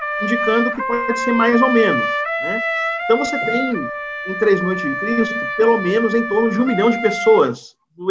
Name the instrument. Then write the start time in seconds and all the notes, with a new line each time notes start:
trumpet
0.00 D5
0.78 C5
1.51 D5
2.25 E5
2.99 F5
3.73 D5
6.66 F5